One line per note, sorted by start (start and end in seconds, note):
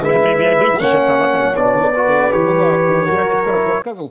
0.00 0.76 G#3
0.00 0.79 E4
0.00 0.78 B4
0.00 0.79 E5
0.79 1.55 A#3
0.79 1.55 C#4
0.79 1.94 C#5
0.79 1.55 F#5
1.55 2.32 B3
1.55 1.93 D4
1.55 2.32 D5
1.94 2.31 F#4
1.94 3.05 B4
2.31 3.08 E3
2.31 3.06 G4
2.31 3.82 C#5
3.05 3.82 F#3
3.05 3.44 F#4
3.05 3.81 A#4
3.45 3.82 E4